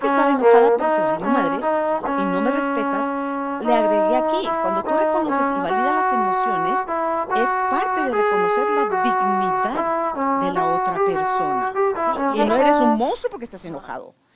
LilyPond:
\new Staff \with { instrumentName = "trombone" } { \time 4/4 \tempo 4 = 148 cis'4 ais4 dis'4 cis'4 | dis'4 cis'2.~ | cis'4 dis'2 e'4 | dis'4 cis'4 fis'2~ |
fis'4 e'4 fis'2 | gis'2 fis'2 | e'4 cis'4 fis'4 g'8 fis'8~ | fis'4 g'8 e'8 cis'8 d'16 e'16 d'4 | }